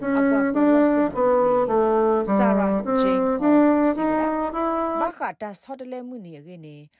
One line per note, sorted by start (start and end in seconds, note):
0.00 0.53 C#4
0.53 1.10 D4
1.14 1.67 B3
1.67 2.24 A3
2.26 2.84 G3
2.84 3.39 C4
3.39 3.95 D4
3.95 4.52 D#4
4.52 5.10 E4